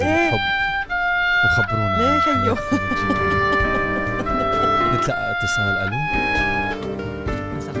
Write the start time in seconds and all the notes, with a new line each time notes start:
0.00 G5
0.89 F5
1.67 E5
2.55 D5
4.24 E5
5.08 F5
5.91 G#5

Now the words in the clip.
الحب. وخبرونا ليه خيو؟ نتلقى اتصال ألو.